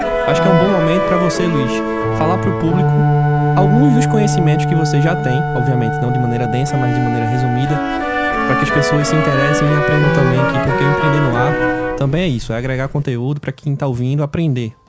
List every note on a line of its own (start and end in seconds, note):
0.00 0.33 G#3
0.00 0.69 B3
0.00 1.36 B4
0.00 0.66 E5
0.34 0.67 E3
0.66 1.00 F#3
0.66 2.68 E4
0.66 1.31 D5
1.01 1.34 G#3
1.31 2.02 A3
1.31 7.99 A4
1.31 2.64 C#5
2.02 2.67 A2
2.67 6.67 D3
2.67 7.67 D4
2.67 8.67 F#5
6.68 7.68 D4
7.67 8.01 C#4
7.67 8.00 E4
7.99 8.32 B3
7.99 8.34 D4
7.99 8.99 D5
8.32 8.66 A3
8.32 8.68 C#4
8.67 9.00 G#3
8.67 9.01 B3
8.67 9.32 E5
9.00 9.34 A#3
9.00 9.32 C#4
9.00 9.66 C#5
9.32 10.00 B3
9.32 9.65 D4
9.32 9.99 D5
9.67 10.01 F#4
9.67 10.34 B4
10.00 10.67 E3
10.00 10.34 G4
10.00 10.34 C#5
10.34 10.67 C#4
10.34 10.52 A#4
10.34 10.51 D5
10.51 10.67 G#4
10.51 10.67 E5
10.67 11.35 F#3
10.67 10.98 F#4
10.67 11.33 A#4
10.67 11.34 C#5
10.98 11.32 E4
11.33 12.02 B2
11.33 12.01 D#4
11.33 12.00 F#4
11.33 12.03 B4